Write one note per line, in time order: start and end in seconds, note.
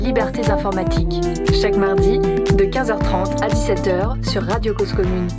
0.00 0.32 C4
0.32 0.67 D4
0.68 1.03 E4
1.04 1.36 F4
1.36 2.74 G4
2.74 4.14 D4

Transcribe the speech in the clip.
libertés informatiques. Chaque mardi de 15h30 à 17h sur Radio Cause Commune,